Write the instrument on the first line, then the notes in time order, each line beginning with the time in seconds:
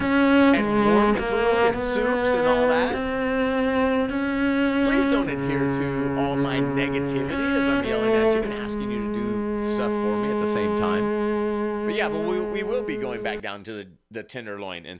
cello
0.00 C#4
0.56 G#3
1.18 A#3
1.73 B3
2.93 C4
4.09 C#4
5.26 C#3
7.30 C#4
7.83 A3
8.45 G#3